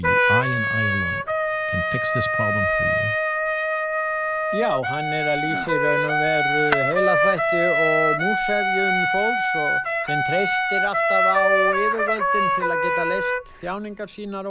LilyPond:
\new Staff \with { instrumentName = "trumpet" } { \time 4/4 \tempo 4 = 143 b'4 cis''2 dis''4~ | dis''1~ | dis''2.~ dis''8 fis''8~ | fis''4. b'4 fis''4. |
e''8 d''4 e''2 fis''8~ | fis''2.~ fis''8 e''8 | fis''2 e''4 d''4 | cis''8 d''16 e''16 cis''4 b'2 | }